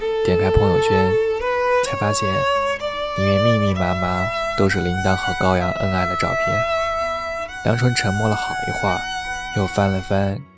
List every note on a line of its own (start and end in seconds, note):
0.00 1.40 A4
1.40 1.85 B4
1.85 2.79 C#5
2.80 3.73 D5
3.75 4.69 E5
4.70 5.60 F#5
5.60 7.48 E5
7.48 10.29 F#5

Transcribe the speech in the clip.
点开朋友圈，才发现里面密密麻麻都是铃铛和高阳恩爱的照片。梁纯沉默了好一会儿，又翻了翻